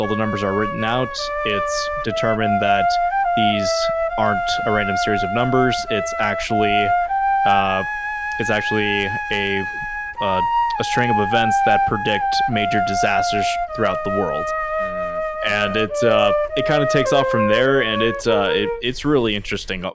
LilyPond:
\new Staff \with { instrumentName = "flute" } { \time 4/4 \tempo 4 = 102 cis''2 d''4. e''8 | f''4~ f''16 g''16 f''8 e''4 f''4~ | f''2 e''4 f''4 | g''4 gis''2.~ |
gis''4~ gis''16 ais''4 gis''4 g''8.~ | g''16 gis''8 g''8 f''2 dis''8.~ | dis''2. d''4 | dis''4 c''4 cis''4 ais'4 | }